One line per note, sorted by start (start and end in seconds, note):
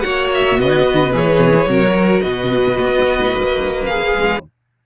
0.00 0.58 A#3
0.00 1.10 F#4
0.00 0.59 C#5
0.00 0.27 F#5
0.34 0.60 E5
0.58 1.13 B3
0.58 1.69 B4
0.58 1.14 D#5
1.13 1.66 E3
1.13 1.67 G#4
1.13 2.21 C#5
1.66 2.20 F#3
1.66 3.86 F#4
1.66 2.22 A#4
2.21 2.78 B2
2.21 4.40 B4
2.21 3.85 D#5
2.79 3.32 B3
3.32 4.13 A#3
3.85 4.40 G#4
3.85 4.40 F5
4.15 4.40 G#3